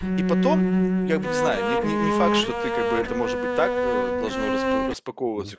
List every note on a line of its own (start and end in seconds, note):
0.01 1.23 F#3
1.23 1.53 B3
1.53 1.82 A#3
1.82 2.43 G#3
2.43 3.04 A#3
3.06 4.28 B3
4.29 4.90 C4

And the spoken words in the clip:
и потом я бы не знаю, не, не, не факт, что ты как бы это может быть так э, должно распа- распаковываться, mm-hmm.